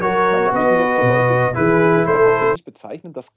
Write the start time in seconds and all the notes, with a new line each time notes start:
0.00 F#3 F#4 A#4 C#5
0.51 B3 B4 D#5
1.01 B2
1.53 E3 E4 G#4 B4
2.05 A3 A4 C5